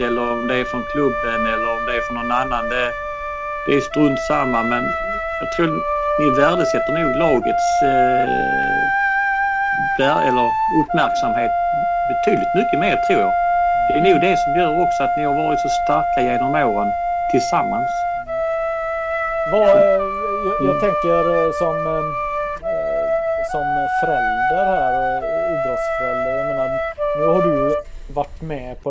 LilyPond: \new Staff \with { instrumentName = "flute" } { \time 4/4 \tempo 4 = 69 d''1~ | d''8 e''2 d''4 e''8~ | e''8 f''4 g''2 a''8~ | a''8 f''2.~ f''8~ |
f''1~ | f''4 e''2 d''4~ | d''2 e''4 fis''4~ | fis''4 e''2 d''4 | }